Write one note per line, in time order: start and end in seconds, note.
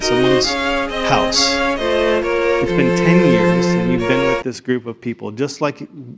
0.00 0.44 D#4
0.00 0.44 F#4
0.00 0.22 A#4
0.00 0.44 D#5
0.22 0.44 C5
0.44 0.89 C#4
0.44 1.77 G#4
0.44 0.87 C#5
0.44 0.88 F5
0.87 1.34 C4
0.87 1.32 D#5
0.87 1.35 D#5
1.34 1.78 C#4
1.34 1.78 C#5
1.34 1.75 F5
1.75 2.22 A3
1.75 4.42 F4
1.75 2.22 C5
1.75 2.20 D#5
2.22 2.67 A#3
2.22 2.64 A#4
2.22 2.66 C#5
2.64 3.99 F3
2.64 3.97 A4
2.64 3.98 C5
3.98 4.42 A#3
3.98 4.42 A#4
3.98 4.42 C#5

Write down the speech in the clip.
someone's house. It's been 10 years, and you've been with this group of people, just like